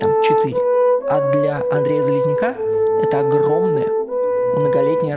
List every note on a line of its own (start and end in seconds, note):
0.00 0.51 A4
0.51 1.01 B4
1.01 1.52 C#5
1.55 2.55 B4
2.55 4.08 A4
4.08 5.10 B4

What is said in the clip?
там четыре. А для Андрея Залезняка это огромная многолетняя